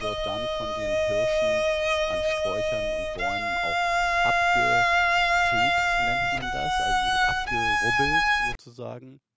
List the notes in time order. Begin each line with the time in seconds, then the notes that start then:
0.00 D#5
3.18 F5
6.41 F#5
7.46 G#5